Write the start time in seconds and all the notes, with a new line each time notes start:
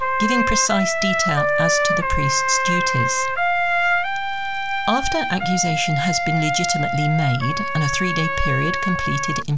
0.00 C5
0.68 E5
1.35 D5
2.02 C5
3.36 F5
4.03 G5
5.40 F5
7.40 C#5